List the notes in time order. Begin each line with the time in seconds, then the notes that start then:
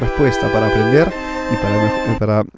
0.00 E4 G4 B4 G5
1.08 C4 D#4 C5 A5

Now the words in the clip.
respuesta, para aprender y para... Eh, para